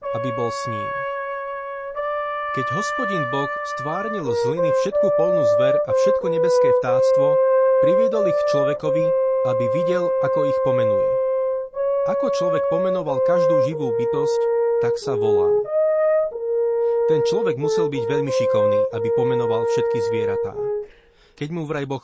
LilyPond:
\new Staff \with { instrumentName = "horn" } { \time 4/4 \tempo 4 = 92 cis''2. d''4~ | d''2~ d''8 ais'8 c''8 d''8~ | d''4 c''8 b'4 c''4.~ | c''8 d''4 c''2~ c''8~ |
c''2 cis''2 | c''4 ais'2 gis'4 | dis''4 ais'2 a'8 ais'8 | c''4 ais'2~ ais'8 gis'8 | }